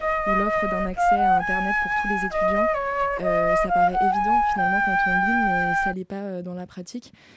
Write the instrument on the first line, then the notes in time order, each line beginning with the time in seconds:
flute
0.00 D#5
0.96 F5
1.16 F#5
1.39 G#5
2.30 D#5
2.74 C#5
3.21 D#5
3.67 F5
3.91 F#5
4.11 G#5
4.56 G5